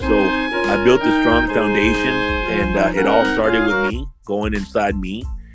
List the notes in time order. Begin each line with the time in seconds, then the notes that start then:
0.00 C4 D#4 C5 G#5
0.50 C#4 F4 A#4
0.97 D#4 G5
1.47 G#3 C5 G#5
2.42 F3 F4
2.72 D#4
2.93 A#3 C#4 A#4 F#5
3.17 C4 D#4
3.42 C#4 F4 G#4 F5
3.68 F#4 A#4